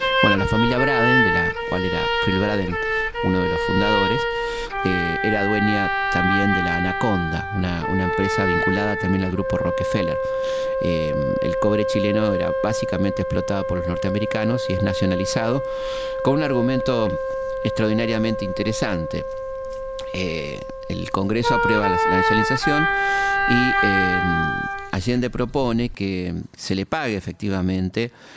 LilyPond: \new Staff \with { instrumentName = "oboe" } { \time 4/4 \tempo 4 = 77 c''8 ais'8 a'4 ais'4. a'8 | ais'2 g'2~ | g'2 a'2 | c''1~ |
c''1~ | c''1~ | c''2.~ c''8 ais'8 | a'4 g'2. | }